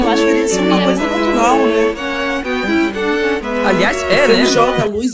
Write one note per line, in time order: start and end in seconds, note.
0.00 0.49 A3
0.00 0.49 E4
0.00 0.96 A4
0.00 0.48 C#5
0.49 0.98 F#3
0.49 0.97 F#4
0.49 0.97 D5
0.96 1.47 G#3
0.96 1.97 E4
0.96 1.45 B4
0.96 1.46 E5
1.47 1.92 A3
1.47 1.94 A4
1.47 1.95 C#5
1.92 2.41 A#3
1.92 2.44 C#4
1.92 2.43 C#5
1.92 2.44 F#5
2.42 2.67 B3
2.42 2.68 B3
2.42 2.66 F#4
2.42 2.92 G5
2.66 2.92 C#4
2.66 2.90 E4
2.66 2.92 E4
2.93 3.40 D4
2.93 3.19 D4
2.93 3.42 A4
2.93 3.42 F#5
3.19 3.40 C#4
3.40 3.89 G#3
3.40 3.88 B3
3.40 3.89 B4
3.40 4.40 E5
3.88 4.39 A#3
3.88 4.85 F#4
3.88 4.38 C#5
4.38 4.87 B3
4.38 4.87 B4
4.38 4.87 D#5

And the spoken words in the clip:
eu acho deveria que o ser uma é coisa muito- natural, né? Uhum. Aliás, o é, filme né? joga a luz